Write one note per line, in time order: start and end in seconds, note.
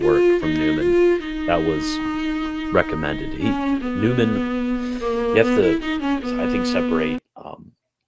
0.01 0.40 F4
0.40 0.80 D#4
0.80 1.20 F4
1.20 3.39 D#4
3.39 3.79 C#4
3.81 5.00 B3
5.00 5.40 A#3
5.40 5.60 B3
5.62 5.81 E4
5.81 6.00 D#4
6.00 6.20 C#4
6.22 7.18 B3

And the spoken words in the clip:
work from Newman that was recommended. He Newman, you have to, I think, separate um,